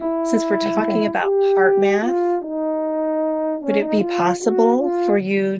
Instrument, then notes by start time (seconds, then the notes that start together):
horn
0.00 E4
1.22 G4
2.02 F4
2.41 D#4
3.61 C#4
3.80 D#4
3.99 F4
4.40 F#4
4.78 F4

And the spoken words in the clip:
Since we're talking okay. about HeartMath, would it be possible for you